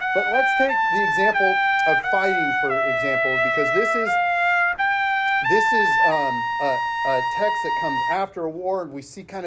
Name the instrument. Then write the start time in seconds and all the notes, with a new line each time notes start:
trumpet
0.00 F#5
0.33 G5
0.68 A5
1.34 G5
2.03 F#5
2.69 E5
4.06 F5
4.78 G5
5.44 A5
6.11 A#5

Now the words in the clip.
But let's take the example of fighting, for example, because this is this is um, a, a, text that comes after a war, and we see kind